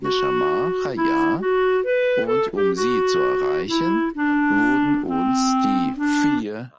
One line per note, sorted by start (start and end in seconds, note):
0.01 0.93 F#4
0.94 1.38 E4
1.38 1.84 F#4
1.84 2.26 B4
2.26 2.49 A4
2.54 2.74 G4
2.74 3.66 F#4
3.66 4.12 E4
4.15 5.06 D4
5.06 5.95 C4
5.95 6.41 D4